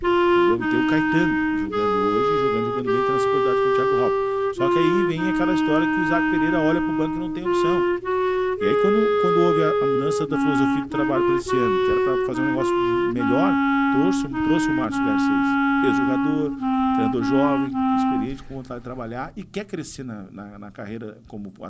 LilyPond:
\new Staff \with { instrumentName = "clarinet" } { \time 4/4 \tempo 4 = 105 f'4 dis'2 gis'4~ | gis'4 g'2. | f'4 dis'2.~ | dis'4 f'4 fis'4 gis'4~ |
gis'2 cis'4 dis'8 f'8 | fis'4. dis'8 f'4 cis'4~ | cis'4 dis'4 cis'2~ | cis'4 c'4 cis'4 c'4 | }